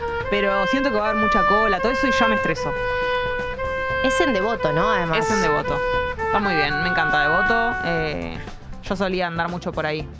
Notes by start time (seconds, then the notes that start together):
0.00 A#4
0.23 C5
1.04 D5
1.77 C5
2.55 B4
3.56 C5
4.59 B4
5.14 A4
5.63 B4
6.17 A4
6.41 G4
6.67 F#4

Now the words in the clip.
pero siento que va a haber mucha cola, todo eso y ya me estreso. Es en devoto, ¿no? Además. Es en Devoto. Está muy bien, me encanta Devoto. Eh, yo solía andar mucho por ahí.